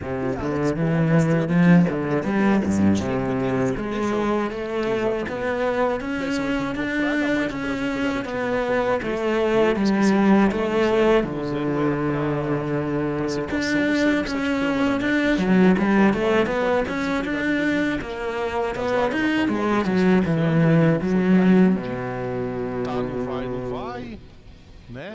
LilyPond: \new Staff \with { instrumentName = "cello" } { \time 4/4 \tempo 4 = 80 c8 d8 e4 f8 d8 g8 g,8 | c4 gis4 a4 b4 | cis'4 d'4 cis'4 b4 | a4 g4 a4 d4~ |
d2 d'4 cis'4 | d'8 fis8 g8 a8 b8 cis'8 d'4 | ais4 b8 dis'8 gis8 fis8 e4 | fis4 b,2. | }